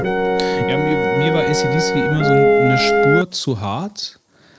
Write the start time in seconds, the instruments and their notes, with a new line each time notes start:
0.00 tuba F#3, trombone C#4, horn A#4, trumpet F#5
2.18 tuba G#3, horn G#4, trumpet F5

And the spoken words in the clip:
Ja, mir, mir war ACDC immer so eine Spur zu hart.